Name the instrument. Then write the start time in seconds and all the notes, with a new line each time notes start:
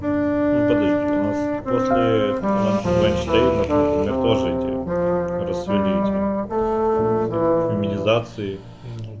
bassoon
0.00 D4
1.64 C4
2.41 G3
2.83 F3
3.26 E3
3.66 D3
4.05 C3
4.85 F3
5.65 G3
6.49 A3
7.28 E3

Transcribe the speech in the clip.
ну подожди, у нас после Ван- Вайнштейнов, например, тоже эти расцвели эти феминизации. Ну,